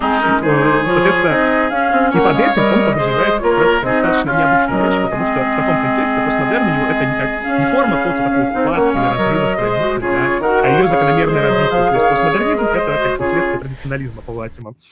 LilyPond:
<<
  \new Staff \with { instrumentName = "flute" } { \time 4/4 \tempo 4 = 141 gis'8 ais'8 c''4 cis''4 dis''4 | f''4 fis''8 f''8 dis''2 | cis''4 dis''4 f''4 dis''4~ | dis''1~ |
dis''4. f''2~ f''8~ | f''8 fis''8 f''8 dis''2 cis''8~ | cis''8 fis''4 f''4 dis''4 f''8~ | f''4 dis''2 cis''4 | }
  \new Staff \with { instrumentName = "oboe" } { \time 4/4 dis'4 gis'2.~ | gis'4 cis''2 c''4 | ais'4 gis'8 fis'8 f'4 ais'4 | gis'1~ |
gis'1~ | gis'8 cis''2 c''4 gis'8~ | gis'8 ais'8 c''8 cis''4 c''4. | cis''4. ais'8 c''4 gis'4 | }
  \new Staff \with { instrumentName = "clarinet" } { \time 4/4 c'8 cis'8 dis'4 f'4 dis'4 | cis'2 ais'4 gis'4 | f'4 dis'4 cis'2 | c'1~ |
c'4. cis'2~ cis'8 | dis'8 cis'4 ais'4 gis'8 fis'8 f'8~ | f'8 fis'4 gis'2~ gis'8~ | gis'2~ gis'8 fis'8 f'4 | }
  \new Staff \with { instrumentName = "bassoon" } { \time 4/4 gis2 f4 c'4 | cis'8 c'8 ais8 gis8 g4 gis4 | ais4 c'4 cis'4 fis4 | gis1~ |
gis4. cis'4 cis4 cis'8 | c'8 ais8 gis8 fis4 gis4 cis8~ | cis8 dis4 cis4 gis8 fis8 f8 | dis8 cis8 gis2 cis4 | }
>>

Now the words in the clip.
э, соответственно, и под этим он подразумевает как раз-таки достаточно необычную вещь, потому что в таком контексте постмодерн у него это не как не форма какого-то такого вот упадка или разрыва с традицией, да, а ее закономерное развитие. То есть постмодернизм— это как бы следствие традиционализма по Ватима.